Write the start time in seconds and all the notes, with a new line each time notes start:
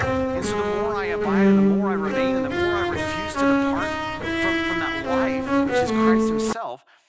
0.00 C4
0.43 G#3
1.25 G3
2.11 C4
2.50 F4
2.95 D#4
3.34 C#4
3.78 D#4
4.22 E4
5.04 C4
5.46 C#4
5.68 B3
5.87 A3